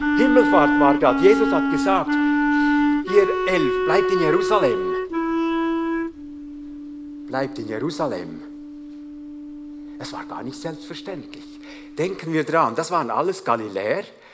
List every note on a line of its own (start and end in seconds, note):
0.00 1.00 D4
1.00 2.02 C#4
2.05 3.04 D4
3.04 5.07 F#4
5.09 6.09 E4
6.09 12.19 D4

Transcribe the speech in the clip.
Himmelfahrt war gerade. Jesus hat gesagt, ihr elf, bleibt in Jerusalem. Bleibt in Jerusalem. Es war gar nicht selbstverständlich. Denken wir dran, das waren alles Galiläer,